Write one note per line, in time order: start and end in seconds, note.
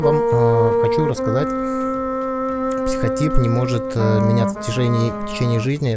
0.00 1.13 A#3
1.14 3.97 C4
3.97 4.53 G3
4.53 5.67 G#3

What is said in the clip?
вам э, хочу рассказать, психотип не может э, меняться в течение, в течение жизни,